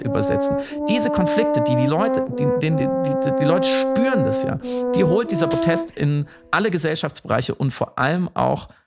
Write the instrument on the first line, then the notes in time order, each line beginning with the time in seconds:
horn
0.00 C#4
0.70 D4
1.95 C4
2.30 B3
2.63 C4
4.61 B3
5.23 E4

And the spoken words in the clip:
übersetzen. Diese Konflikte, die die Leute, die, die, die, die Leute spüren das ja, die holt dieser Protest in alle Gesellschaftsbereiche und vor allem auch